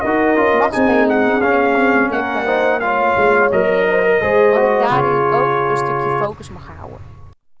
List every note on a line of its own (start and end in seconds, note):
0.00 0.36 D#4
0.00 0.36 F#4
0.00 0.70 A#4
0.00 0.70 D#5
0.36 0.71 C#4
0.36 0.71 F4
0.71 1.41 C4
0.71 1.41 D#4
0.71 2.10 G#4
0.71 1.07 G#5
1.09 1.41 F#5
1.41 1.76 C#4
1.41 2.46 C#4
1.41 2.10 F5
1.76 2.10 C4
2.10 3.14 A#3
2.10 2.44 A#4
2.10 2.80 F#5
2.44 2.81 D#4
2.44 2.79 C5
2.80 3.51 F4
2.80 3.89 C#5
2.80 3.49 F5
3.16 3.51 G#3
3.51 4.21 F#3
3.51 4.21 A#4
3.51 4.91 D#5
3.90 4.05 C5
4.05 4.20 A#4
4.20 4.90 G#3
4.20 4.55 G#4
4.20 4.90 C5
4.55 4.89 F#4
4.89 6.30 C#3
4.89 6.28 F4
4.89 6.33 G#4
4.89 6.31 C#5